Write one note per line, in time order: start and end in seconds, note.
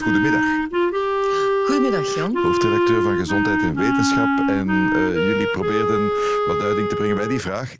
0.00 0.68 D#4
0.70 0.91 F4
0.91 2.31 G4
2.32 3.25 F4
3.25 3.72 D#4
3.72 4.64 C#4
4.64 5.11 D#4
5.12 5.58 A#4
5.59 7.42 G#4